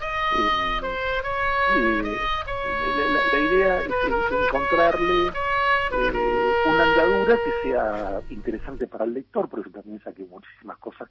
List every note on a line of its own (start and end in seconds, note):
0.00 0.82 D#5
0.82 1.23 C5
1.23 2.03 C#5
2.03 2.44 D#5
2.46 3.89 C#5
3.89 4.09 B4
4.09 4.30 A#4
4.30 4.51 B4
4.53 4.89 C#5
4.89 5.31 D#5
5.34 5.90 C#5
5.90 6.11 B4
6.13 7.77 A#4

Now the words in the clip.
eh, la, idea es encontrarle eh, una andadura que sea interesante para el lector, por eso también saqué muchísimas cosas